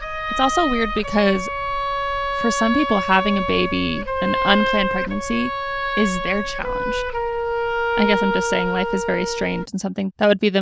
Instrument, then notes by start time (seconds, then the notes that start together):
oboe
0.00 D#5
1.02 C#5
4.05 C5
5.09 C#5
6.63 B4
7.12 A#4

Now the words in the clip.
It's also weird because for some people, having a baby, an unplanned pregnancy, is their challenge. I guess I'm just saying life is very strange and something that would be the